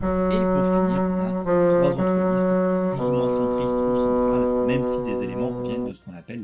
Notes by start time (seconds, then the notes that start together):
0.01 F#3
1.44 F3
1.97 F#3
2.96 B2